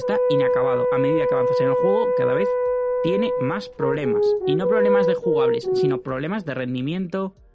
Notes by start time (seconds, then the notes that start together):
0.00 B4
3.78 A#4
4.01 G#4
4.40 F#4
4.60 B4
5.22 A#4
5.63 F#4